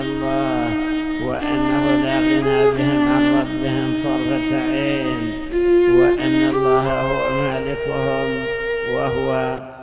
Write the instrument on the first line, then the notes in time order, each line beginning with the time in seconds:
viola
0.00 D#4
1.41 D4
2.07 D#4
2.41 G#4
2.77 D4
3.45 D#4
5.51 F4
6.18 D#4
6.51 G4
6.85 C5
7.52 A#4